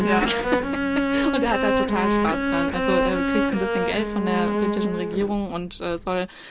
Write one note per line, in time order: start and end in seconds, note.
0.00 0.21 G#3
0.24 0.43 A#3
0.43 0.62 B3
0.62 1.45 C#4
1.50 1.88 C4
1.88 2.29 G#3
2.30 2.72 C#4
2.73 3.13 C4
3.13 3.52 C#4
3.52 3.94 A#3
3.95 5.19 G#3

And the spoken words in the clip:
ja. und er hat da total Spaß dran. Also er kriegt ein bisschen Geld von der britischen Regierung und äh, soll